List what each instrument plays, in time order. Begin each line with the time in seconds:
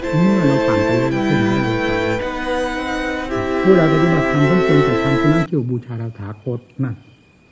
0.00 cello A3, viola E4, violin C5 A5
1.11 cello G3, violin B4 G5
1.64 cello A3
2.19 cello B3, viola D#4, violin F#5
2.76 cello C4
3.27 viola E4, violin G4 E5
4.37 viola F#4, violin A4
4.91 viola E4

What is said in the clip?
เมื่อเราผ่านไปแล้วคือหมายก็ว่าเราตายแล้วผู้ใดปฏิบัติธรรมสมควรจะทำผู้นั้นเชื่อบูชาเราถาคตนั่น